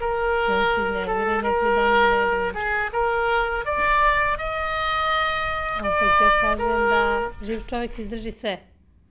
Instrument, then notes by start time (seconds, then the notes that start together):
oboe
0.00 A#4
1.06 A4
1.43 A#4
2.53 G#4
2.93 A#4
3.65 D5
4.38 D#5
5.82 D5
6.58 A#4